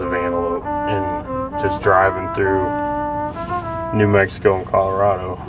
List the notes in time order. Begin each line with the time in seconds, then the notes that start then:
0.00 C4
0.64 D4
1.24 C4
1.51 D4
1.82 E4
2.44 D4
3.34 E4
3.48 F4
3.62 E4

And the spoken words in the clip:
of antelope in just driving through New Mexico and Colorado.